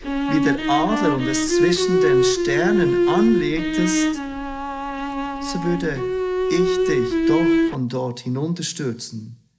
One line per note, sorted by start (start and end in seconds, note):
0.04 0.58 C#4
0.58 0.87 D#4
0.88 1.18 D4
1.19 1.49 D#4
1.49 1.76 F4
1.76 2.34 F#4
2.34 3.53 F4
3.58 4.14 D#4
4.14 5.92 C#4
5.96 7.10 F#4
7.10 7.70 E4